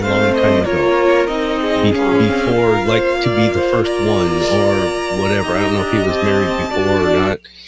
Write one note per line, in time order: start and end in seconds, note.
0.00 0.64 A3
0.00 0.64 C4
0.00 0.64 C5
0.00 0.34 F5
0.34 0.64 D#5
0.64 1.28 A#3
0.64 1.28 F4
0.64 1.59 A#4
0.64 1.26 C#5
1.26 1.92 C4
1.26 1.92 D#4
1.26 1.90 D#5
1.61 2.56 G#4
1.92 2.24 C#4
1.92 2.56 C#4
1.92 3.84 F5
2.24 2.54 C4
2.54 5.41 A#3
2.54 5.41 F4
2.54 2.86 A#4
2.86 3.18 C5
3.22 3.54 D5
3.55 3.84 C5
3.84 5.42 D5
3.84 6.07 A#5
5.41 5.73 D#4
5.41 6.70 G4
5.41 6.70 D#5
5.77 6.05 D4
6.05 6.69 C4
6.05 7.33 A5
6.70 7.33 D4
6.70 7.33 F#4
6.70 7.33 D5